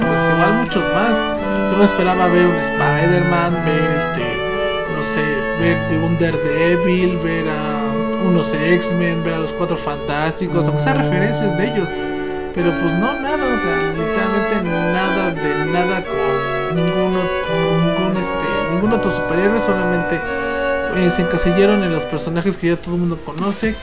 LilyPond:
<<
  \new Staff \with { instrumentName = "violin" } { \time 4/4 \tempo 4 = 86 b'4 d''4 e''2 | fis''4 e''4 d''4 cis''4~ | cis''4 b'4 cis''2~ | cis''2. fis''4~ |
fis''2 g''4 fis''4 | e''4 g''4 fis''4 e''4 | d''8 cis''8 d''4 cis''4 b'4~ | b'4 cis''4 d''2 | }
  \new Staff \with { instrumentName = "oboe" } { \time 4/4 g'4 fis'4 b'4 a'4~ | a'4 gis'4 a'2~ | a'4 b'4 a'2~ | a'1~ |
a'2. d''4 | cis''4 b'4 a'8 b'8 cis''4 | b'2 ais'4 fis'4~ | fis'1 | }
  \new Staff \with { instrumentName = "horn" } { \time 4/4 e'4 d'2 cis'4 | d'8 cis'8 b4 fis'4 e'4~ | e'1~ | e'2. d'4~ |
d'4 fis'4 e'4 fis'8 g'8 | a'4 d'8 e'8 fis'4 g'8 fis'8~ | fis'4 g'8 e'8 cis'8 d'16 e'16 d'4~ | d'4 cis'4 b2 | }
  \new Staff \with { instrumentName = "double bass" } { \time 4/4 e4 b8 a8 g4 a4 | d4 e4 fis8 gis8 a4 | a,4 gis4 a2~ | a2. d4~ |
d4 d'4 cis'4 d'4 | a4 b8 cis'8 d'4 ais4 | b4 e4 fis4 b,4 | b4 ais4 b2 | }
>>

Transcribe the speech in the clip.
pues igual muchos más. Yo me esperaba ver un Spider-Man, ver este, no sé, ver de un Daredevil, ver a unos X-Men, ver a los Cuatro Fantásticos, aunque sean referencias de ellos. Pero pues no, nada, o sea, literalmente nada de nada con ninguno, con ningún este, ningún otro superhéroe, solamente eh, se encasillaron en los personajes que ya todo el mundo conoce,